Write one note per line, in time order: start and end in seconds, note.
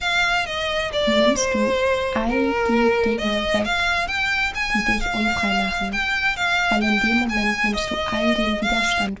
0.01 0.46 F5
0.46 0.91 D#5
0.92 1.35 D5
1.35 2.26 C5
2.29 3.18 A#4
3.18 3.63 D#5
3.64 4.07 F5
4.07 4.52 G5
4.54 5.00 G#5
5.00 5.91 F5
5.92 6.36 G5
6.36 6.80 F5
6.80 7.26 G5
7.29 7.73 G#5
7.73 8.62 D#5
8.62 9.07 F5